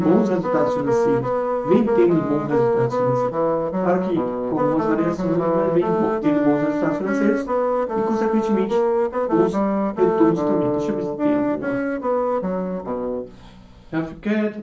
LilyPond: \new Staff \with { instrumentName = "bassoon" } { \time 4/4 \tempo 4 = 145 fis4 b4 ais4 b4~ | b8 ais8 gis4 ais4 b4 | e4 fis4 b,4 b8 a8 | gis8 fis8 e4 a4 d'4~ |
d'4 cis'4 b4 a4~ | a4 ais4 b8 a8 g4 | a4 d2 d'4 | cis'4 b4 fis4 b,4 | }